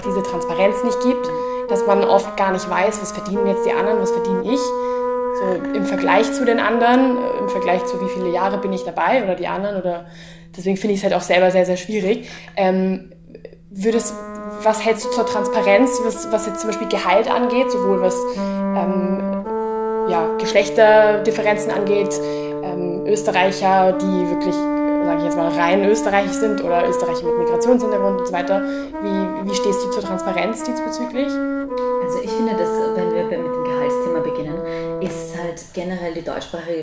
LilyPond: \new Staff \with { instrumentName = "bassoon" } { \time 4/4 \tempo 4 = 54 b4. ais8 gis4 ais4 | b4 cis'4 b2 | e1~ | e8 gis4 b4 e'4 b8~ |
b8 g4 a4 d4.~ | d4. d'2 cis'8 | b8 ais8 b8 cis'8 dis'8 b8 e'8 dis'8 | cis'8 b8 a4 b4 e4 | }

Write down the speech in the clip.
diese Transparenz nicht gibt, mhm. dass man oft gar nicht weiß, was verdienen jetzt die anderen, was verdiene ich. So im Vergleich zu den anderen, äh, im Vergleich zu wie viele Jahre bin ich dabei oder die anderen oder deswegen finde ich es halt auch selber sehr, sehr schwierig. Ähm, würdest, was hältst du zur Transparenz, was, was jetzt zum Beispiel Gehalt angeht, sowohl was ähm, ja, Geschlechterdifferenzen angeht, ähm, Österreicher, die wirklich sage ich jetzt mal, rein österreichisch sind oder Österreicher mit Migrationshintergrund und so weiter. Wie, wie stehst du zur Transparenz diesbezüglich? Also ich finde, dass wenn wir mit dem Gehaltsthema beginnen, ist halt generell die deutschsprachige